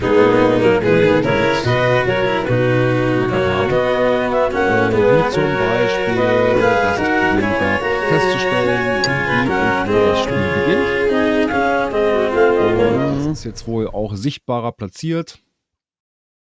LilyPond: <<
  \new Staff \with { instrumentName = "clarinet" } { \time 4/4 \tempo 4 = 146 gis'4. ais'8 b'4 cis''4 | dis''4 cis''4 b'2 | cis''4 dis''4. e''8 fis''4 | b'4 cis''2 dis''4 |
f''4 fis''4 gis''4 ais''4~ | ais''4 gis''2 fis''4 | dis''4 cis''2 dis''4 | f''4 dis''4 f''8 dis''8 cis''8 dis''8 | }
  \new Staff \with { instrumentName = "violin" } { \time 4/4 dis'2 gis'4 ais'4 | b'4 ais'4 fis'2~ | fis'1 | gis'4 ais'2 b'4~ |
b'4 ais'4 cis''2~ | cis''2~ cis''8 b'8 ais'4 | gis'1~ | gis'4. fis'8 f'2 | }
  \new Staff \with { instrumentName = "cello" } { \time 4/4 b4. ais8 gis8 b8 e'4 | fis'4. e'8 dis'2 | ais4 b2 cis'4 | b4 fis'2. |
gis'4 fis'4 e'8 f'8 fis'4~ | fis'2 f'4 cis'4 | c'4 f'2 dis'4 | cis'4 c'2 ais4 | }
  \new Staff \with { instrumentName = "tuba" } { \time 4/4 gis4. fis8 e8 dis8 cis4 | b,4 fis4 b,2 | fis4 b2 ais4 | gis4 fis2 b4 |
ais8 gis8 dis'4 cis'8 b8 ais8 gis8 | fis4 cis'4 cis4 fis4 | gis4 cis4 cis'4 c'4 | cis'4 gis4 a4 ais4 | }
>>